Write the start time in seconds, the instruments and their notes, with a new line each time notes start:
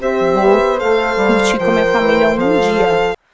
0.00 bassoon C4, horn G4, flute C5, violin E5
0.42 bassoon B3
0.78 bassoon A3, horn A4, violin F5
1.16 bassoon G3
1.58 bassoon F3, horn A#4, violin G5
1.98 bassoon E3
2.36 bassoon F3, horn A4, violin F5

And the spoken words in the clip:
vou curtir com a minha família um dia,